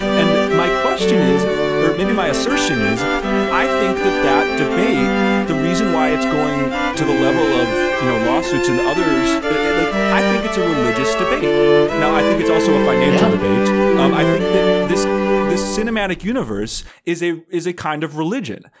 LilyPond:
<<
  \new Staff \with { instrumentName = "violin" } { \time 4/4 \tempo 4 = 121 d''4 e''4 d''2~ | d''4 g''4 f''8 e''4. | g''4. f''4. e''4~ | e''4. f''8 g''2~ |
g''4 a''2 f''4 | e''8 g''8 e''2 d''4 | e''8 d''8 c''2 b'4~ | b'8 c''8 d''4 b'2 | }
  \new Staff \with { instrumentName = "violin" } { \time 4/4 g'2 a'4 fis'4 | g'1~ | g'1~ | g'4 c''8 b'8 c''2~ |
c''2 e''4 d''4~ | d''2 cis''4 a'4 | b'4 a'2 g'4~ | g'4 a'4 g'2 | }
  \new Staff \with { instrumentName = "viola" } { \time 4/4 b4 c'4 a2 | b8 c'8 d'8 c'8 d'8 b8 c'4 | d'4 c'4 b4 c'4~ | c'4. d'8 e'4. f'8 |
g'8 e'8 f'4 e'4 a'4 | ais'4 a'4. g'8 f'4 | e'2 d'2 | e'4 d'2. | }
  \new Staff \with { instrumentName = "cello" } { \time 4/4 g4 c'4 fis4 d4 | g8 a8 b8 a8 b8 g8 c'4 | b4 a4 g4 c'4~ | c'2 c4 c'8 d'8 |
e'8 c'8 f'4 cis'4 d'4 | g4 a2 d4 | gis4 a8 g8 fis4 g4 | fis8 e8 fis4 g2 | }
>>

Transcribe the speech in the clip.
And my question is, or maybe my assertion is, I think that that debate the reason why it's going to the level of, you know, lawsuits and others, it, like, I think it's a religious debate. Now, I think it's also a financial yeah. debate. Um, I think that this this cinematic universe is a is a kind of religion.